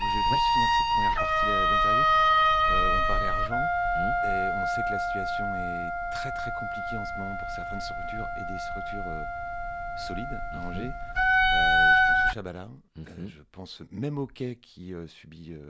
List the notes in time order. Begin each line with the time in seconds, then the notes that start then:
0.00 A#5
1.17 D#5
3.49 F5
11.14 F#5